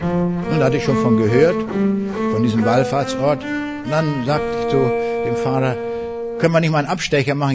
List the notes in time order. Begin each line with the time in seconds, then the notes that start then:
0.00 F3
0.42 A#3
0.85 A3
1.26 A#3
1.47 A3
1.70 G3
2.14 A3
2.60 B3
3.00 C4
3.42 D4
3.85 D#4
4.28 A#3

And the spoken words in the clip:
Nun da hatte ich schon von gehört, von diesem Wallfahrtsort. Und dann sagte ich zu dem Fahrer, können wir nicht mal einen Abstecher machen?